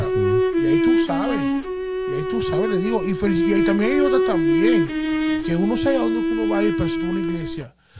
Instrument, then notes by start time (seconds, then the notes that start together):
viola
0.00 F#4
0.53 E4
1.07 C#4
1.63 F#4
3.24 E4
3.80 F#4
4.32 E4
4.88 D#4
5.41 E4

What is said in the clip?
Así. Y ahí tú sabes. Y ahí tú sabes, le digo. Y, ahí también hay otras también. Que uno sabe a dónde uno va a ir, pero si tuvo una iglesia.